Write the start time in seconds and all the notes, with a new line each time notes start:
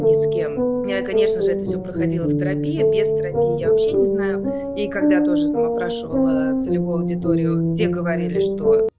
0.00 A3
0.56 B3
1.11 A3
1.38 G3
1.66 F#3
1.94 E3
2.21 D3
2.77 A3
3.34 A#3
3.64 A3
3.92 G3
4.43 C#4
4.99 D4
5.54 A#3
6.12 C4
6.66 F3
7.23 E3
7.79 F3
8.33 G3
8.62 A3